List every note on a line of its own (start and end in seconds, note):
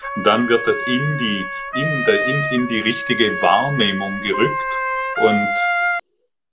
0.02 1.72 C#5
1.72 2.57 D#5
2.57 4.29 C#5
4.32 5.15 C5
5.15 6.00 F5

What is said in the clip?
dann wird das in die, in, der, in, in die richtige Wahrnehmung gerückt und